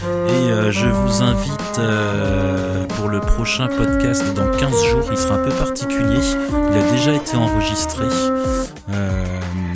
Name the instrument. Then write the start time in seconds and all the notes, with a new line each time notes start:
bassoon
0.00 F3
0.73 G3
1.46 G#3
2.16 C#3
2.88 G#3
3.61 C#4
4.35 C4
4.70 A#3
5.04 C4
5.77 C#4
6.50 D4
7.27 D#4
7.95 C4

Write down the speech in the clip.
Et je vous invite pour le prochain podcast dans 15 jours, il sera un peu particulier, il a déjà été enregistré. Euh,